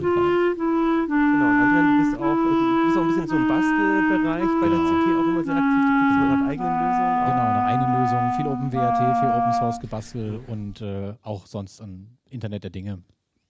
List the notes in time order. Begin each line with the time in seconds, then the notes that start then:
0.00 F4
0.55 E4
1.07 D4
2.19 E4
3.26 D#4
4.36 E4
5.43 C#4
6.55 B3
8.71 A#3